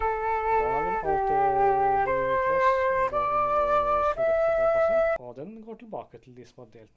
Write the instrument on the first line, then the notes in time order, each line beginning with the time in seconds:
flute
0.00 A4
1.03 G4
2.05 C5
3.11 D5
4.16 E5